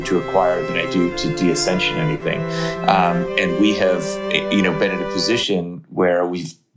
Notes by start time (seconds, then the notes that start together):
0.00 C3 G4 C5 E5
1.10 D3 F4 F5
1.63 B4
2.17 E3 G4 C5 E5
2.75 F3
3.26 G3 D5
4.35 B4